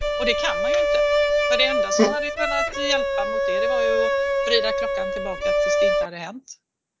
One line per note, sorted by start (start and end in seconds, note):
0.01 2.36 D5
2.36 2.70 E5
2.73 5.41 C#5
5.41 6.06 D5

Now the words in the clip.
Och det kan man ju inte. För det enda som mm. hade kunnat hjälpa mot det, det var ju att vrida klockan tillbaka tills det inte hade hänt.